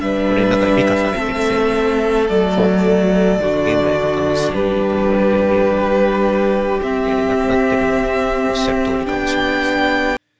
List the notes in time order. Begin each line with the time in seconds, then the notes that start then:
0.00 G3 D4 B4 E5
1.14 A3 C4 A4
2.28 F#3 A3 D5
3.39 D3 D4 F#4
4.53 G3 G4 B4
6.82 C4 E5
9.06 B3 D4 G5